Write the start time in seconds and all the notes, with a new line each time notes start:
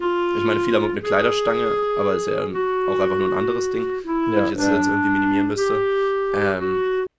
0.00 F4
1.00 G#4
2.51 F#4
4.03 E4
4.54 D4
5.54 G4
6.57 F#4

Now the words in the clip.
Ich meine, viele haben eine Kleiderstange, aber ist ja auch einfach nur ein anderes Ding, ja, wenn ich jetzt, ähm. jetzt irgendwie minimieren müsste. Ähm,